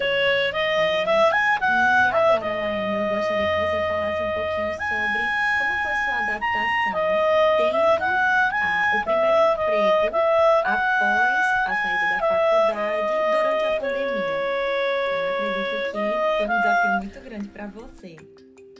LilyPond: \new Staff \with { instrumentName = "clarinet" } { \time 4/4 \tempo 4 = 113 cis''4 dis''4 e''8 gis''8 fis''4 | e''8 dis''2.~ dis''8~ | dis''4 gis''2. | ais''4 dis''4. e''8 fis''4 |
gis''4 e''4 dis''4 e''4 | fis''2 gis''4 e''4 | dis''2 cis''2~ | cis''2 dis''4 f''4 | }